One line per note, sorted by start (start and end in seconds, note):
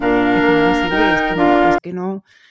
0.00 0.41 A#2
0.00 0.90 D4
0.00 1.78 A#4
0.00 0.90 F5
0.41 0.86 A#3
0.90 1.36 D#4
0.90 1.35 D#4
0.90 1.35 G5
1.35 1.78 D4
1.35 1.78 F4
1.35 1.78 F5